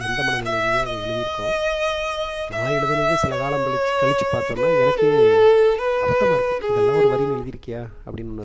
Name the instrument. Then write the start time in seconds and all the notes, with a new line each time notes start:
violin
0.00 F#5
0.45 E5
0.85 D#5
2.52 E5
3.31 C#5
4.56 B4
4.97 A4
5.78 B4
6.61 G#4